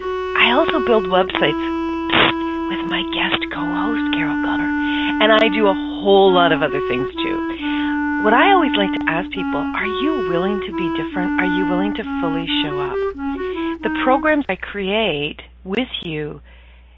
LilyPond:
\new Staff \with { instrumentName = "clarinet" } { \time 4/4 \tempo 4 = 135 fis'2. e'4~ | e'1 | d'1~ | d'2 cis'4 fis'4 |
e'4 d'2.~ | d'4 cis'4 fis'2 | e'4 d'2 cis'4 | d'8 fis'8 g'8 cis'8 fis'8 e'8 dis'4 | }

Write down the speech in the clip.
I also build websites with my guest co-host Carol Glover, and I do a whole lot of other things too. What I always like to ask people, are you willing to be different? Are you willing to fully show up? The programs I create with you